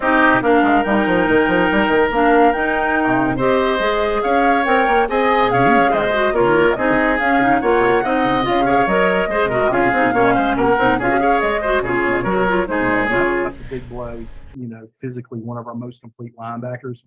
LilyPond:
<<
  \new Staff \with { instrumentName = "flute" } { \time 4/4 \tempo 4 = 142 dis''4 f''4 g''2~ | g''4 f''4 g''2 | dis''2 f''4 g''4 | gis''4 f''4 dis''4 cis''4 |
dis''4 f''4 fis''2 | f''4 dis''2 f''4~ | f''4 fis''4 f''4 dis''4 | cis''2 c''4 cis''4 | }
  \new Staff \with { instrumentName = "oboe" } { \time 4/4 g'4 ais'2.~ | ais'1 | c''2 cis''2 | dis''4 cis''4 c''4 ais'4 |
gis'2 cis''4 dis''4~ | dis''8 cis''4. c''8 ais'8 gis'4 | cis''8 c''8 ais'4 gis'8 cis''4 c''8 | gis'4 ais'4 gis'2 | }
  \new Staff \with { instrumentName = "clarinet" } { \time 4/4 dis'4 d'4 dis'2~ | dis'4 d'4 dis'2 | g'4 gis'2 ais'4 | gis'2~ gis'8 fis'8 f'4 |
dis'4 cis'8 dis'8 f'4 dis'4 | f'8 gis'8 ais'4 gis'8 fis'8 f'8 dis'8 | cis'4. dis'8 f'16 fis'16 gis'4 fis'8 | f'4 fis'8 f'8 dis'4 f'4 | }
  \new Staff \with { instrumentName = "bassoon" } { \time 4/4 c'4 ais8 gis8 g8 f8 dis8 f8 | g8 dis8 ais4 dis'2 | c'4 gis4 cis'4 c'8 ais8 | c'4 cis'4 gis4 ais4 |
c'4 cis'4 ais4 c'4 | cis'4 fis4 gis4 cis'8 c'8 | ais8 gis8 ais8 c'8 cis'4 gis4 | cis4 fis4 gis4 cis4 | }
>>